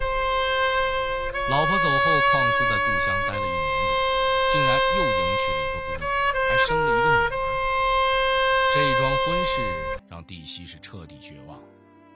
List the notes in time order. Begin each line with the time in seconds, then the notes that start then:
0.00 C5
1.33 C#5
3.32 C5
6.00 C#5
6.33 C5
6.67 A#4
7.30 C5